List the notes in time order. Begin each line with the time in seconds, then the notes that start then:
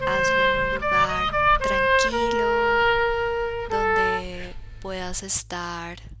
0.00 C5
0.81 D5
1.07 D#5
1.32 D5
1.59 C5
2.11 A#4
3.69 A4